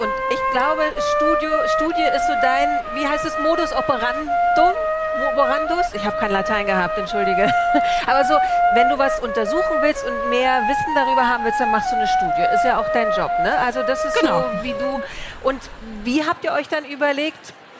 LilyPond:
\new Staff \with { instrumentName = "flute" } { \time 4/4 \tempo 4 = 127 c''2 d''4 dis''4 | f''2 dis''2~ | dis''4 f''4 dis''2 | f''8 dis''2~ dis''8 f''4~ |
f''4 fis''4 f''4 dis''8 cis''8 | dis''4 cis''4 gis''4 ais''4 | gis''4 fis''4 f''4 dis''4 | f''8 fis''8 dis''2 cis''4 | }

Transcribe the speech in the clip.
Und ich glaube, Studio, Studie ist so dein, wie heißt es, Modus operandum? Operandus? Ich habe kein Latein gehabt, entschuldige. Aber so, wenn du was untersuchen willst und mehr Wissen darüber haben willst, dann machst du eine Studie. Ist ja auch dein Job, ne? Also das ist genau. so, wie du. Und wie habt ihr euch dann überlegt,